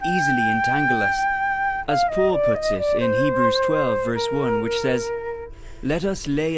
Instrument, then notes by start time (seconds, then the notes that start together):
flute
0.00 G5
1.87 F5
2.08 D#5
2.31 D5
2.54 D#5
2.77 D5
3.00 C5
4.14 A#4